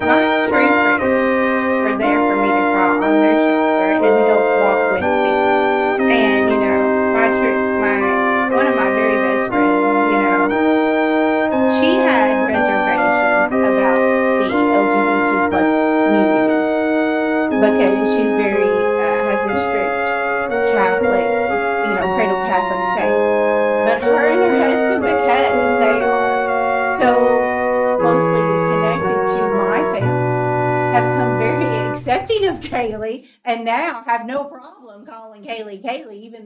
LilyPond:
<<
  \new Staff \with { instrumentName = "trumpet" } { \time 4/4 \tempo 4 = 60 g''8 f''8 dis''4 f''4 g''4 | f''4 g''4 dis''8 c''4. | d''8 dis''4 f''4 g''4 gis''8~ | gis''8 g''8 f''8 dis''4 f''4 g''8~ |
g''8 fis''4 gis''2 f''8~ | f''8 fis''8 f''4 ais''4 gis''4 | fis''4 f''4 fis''8 f''8 dis''4 | cis''2 b'2 | }
  \new Staff \with { instrumentName = "horn" } { \time 4/4 ais'4 c''4 ais'2 | c''4 g'2.~ | g'8 c''4 ais'2 c''8~ | c''8 d''4 c''4 ais'4.~ |
ais'4. gis'4 c''4 cis''8~ | cis''2. c''4 | cis''8 dis''8 cis''2 b'4~ | b'4 ais'4 fis'2 | }
  \new Staff \with { instrumentName = "trombone" } { \time 4/4 dis'8 f'8 g'4 f'4 dis'4~ | dis'4 d'4 dis'2 | f'8 g'4 f'4 dis'4.~ | dis'8 d'4 g'4 f'4 dis'8~ |
dis'2~ dis'8 gis'4.~ | gis'8 ais'4 gis'8 fis'8 f'8 dis'4 | ais'4 gis'4 fis'2 | gis'4 fis'8 e'8 d'2 | }
  \new Staff \with { instrumentName = "tuba" } { \time 4/4 dis'8 d'8 c'4 d'4 dis'4 | a4 b4 c'2~ | c'4. d'4 dis'4 c'8~ | c'8 b4 c'4 d'4 dis'8~ |
dis'4. c'4 gis4 cis'8~ | cis'8 ais8 b8 cis'8 fis4 gis4 | ais8 c'8 cis'8 b8 ais4 b4 | e4 fis4 b,2 | }
>>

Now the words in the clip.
My true friends were there for me to cry on their shoulder and help walk with me. And you know, my true my one of my very best friends, you know, she had reservations about the LGBT plus community because she's very uh, has a strict Catholic, you know, cradle Catholic faith. But her and her husband, because they are so closely connected to my family, have come very accepting of Caley and now have no problem calling Caley Caley, even